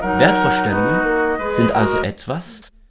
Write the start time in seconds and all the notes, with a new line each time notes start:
0.00 F#3 D#4 A#4 F#5
0.69 B3 F#4 D#5
1.03 A#3
1.38 G#3 G#4 B4
1.72 F#4 A#4